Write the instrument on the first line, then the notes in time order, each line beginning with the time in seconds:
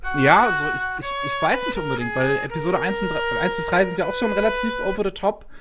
oboe
0.03 F#4
1.01 C#5
1.50 B4
1.74 A#4
1.99 G#4
2.49 A#4
4.01 B4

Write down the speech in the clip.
Ich, ja, so ich, ich, ich weiß nicht unbedingt, weil Episode 1, und 3, 1 bis 3 sind ja auch schon relativ over the top,